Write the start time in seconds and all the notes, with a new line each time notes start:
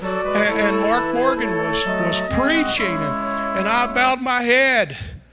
0.00 F#3 F#4 A4 D5
0.23 G#3 B4
0.43 A3 E4 C#5
0.70 A4
0.93 E3 B4
1.14 G#4
1.34 A3 A4
1.41 C#5
1.83 F#3 A3 D#5
2.27 G#3 C4 G#4
2.53 F#4
2.74 C#3 G#3 E4 C#5